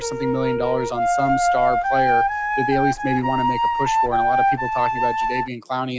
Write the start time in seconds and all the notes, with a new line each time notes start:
0.00 A#4
0.93 F5
1.82 G5
2.28 G#5
2.71 G5
2.97 G#5
3.22 A#5
3.85 A5
4.10 G5
4.56 A5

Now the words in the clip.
something million dollars on some star player that they at least maybe want to make a push for. And a lot of people talking about Jadeveon Clowney.